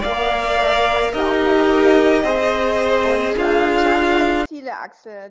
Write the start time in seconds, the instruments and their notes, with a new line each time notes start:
0.00 cello A#3, viola A#4, violin D5 F5
1.12 cello D#4, viola G4, violin A#4 D#5
2.23 cello C4, viola G#4, violin C5
3.36 cello D4, violin F4 F5